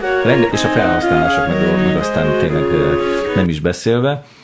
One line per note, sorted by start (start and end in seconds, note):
0.00 0.50 A#3
0.00 0.26 F#4
0.00 0.51 C#5
0.00 0.25 F#5
0.26 0.50 F4
0.26 0.52 A#5
0.50 1.00 C4
0.50 1.01 D#4
0.50 1.25 D#5
0.50 0.77 G#5
0.77 1.01 F#5
1.01 1.48 C#4
1.01 1.24 F4
1.01 1.49 F5
1.24 1.49 G#4
1.24 2.00 C#5
1.48 1.98 F#3
1.48 1.74 A#4
1.48 2.48 D#5
1.75 2.00 D#4
1.99 2.48 G#3
1.99 2.24 G#4
1.99 2.48 C5
2.24 2.48 F#4
2.48 2.99 C#3
2.48 3.22 F4
2.48 3.46 G#4
2.48 3.46 C#5
2.99 3.24 C#4
3.22 3.46 B3
3.22 3.46 D#4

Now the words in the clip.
eh, és a felhasználások meg, meg aztán tényleg nem is beszélve.